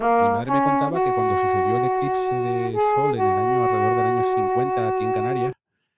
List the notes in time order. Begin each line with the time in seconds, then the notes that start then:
0.00 A#3
0.46 C#4
0.91 F#4
2.72 G#4
3.14 F#4